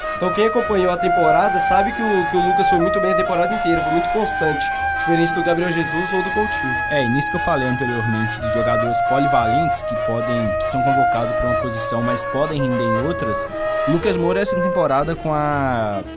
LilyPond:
\new Staff \with { instrumentName = "flute" } { \time 4/4 \tempo 4 = 129 dis''2 f''4 g''4 | gis''4 g''4 dis''4 f''4~ | f''4 g''2. | gis''1~ |
gis''2 dis''4 f''4~ | f''4 dis''2 f''4 | dis''4 cis''2 c''4 | cis''4 dis''4 ais'4 c''4 | }